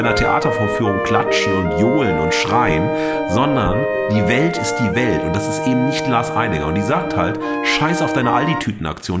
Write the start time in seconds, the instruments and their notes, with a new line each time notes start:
0.00 tuba G#3, trombone D#4, horn C5, trumpet F5
0.20 tuba A#3, trombone D4, horn A#4
0.42 tuba B3, trombone D#4, trumpet D#5
0.61 horn G#4
0.82 tuba A#3, trombone F4, horn A#4, trumpet D5
1.08 tuba G#3 A#3
1.23 tuba G3, trombone D#4, trumpet D#5
1.62 tuba G#3, horn C5, trumpet F5
2.04 tuba A#3, trombone D4, horn A#4
2.45 tuba D#3, trombone D#4, trumpet G5
2.89 tuba D#4
3.12 tuba D4
3.27 tuba C4, horn C5
3.50 tuba A#3
3.70 tuba G#3, trumpet D#5
3.93 tuba G3
4.13 tuba G#3, trumpet F5
4.53 tuba A#3, trombone D4, horn A#4
4.92 tuba D#3, trombone D#4, trumpet G5
7.02 tuba D#4
7.40 tuba D4, trombone F4, trumpet G#5
7.80 tuba D#4, trombone D#4, trumpet G5
8.21 tuba D4, trombone F4, trumpet A#5